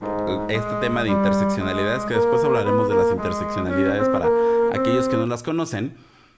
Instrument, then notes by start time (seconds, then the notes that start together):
bassoon
0.01 G#2
0.53 G#3
1.06 G3
1.58 G#3
2.12 A#3
2.63 B3
2.89 A#3
3.17 G#3
3.67 C#4
3.98 C4
4.21 A#3
4.73 C4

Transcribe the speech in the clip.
este tema de interseccionalidades, que después hablaremos de las interseccionalidades para aquellos que no las conocen,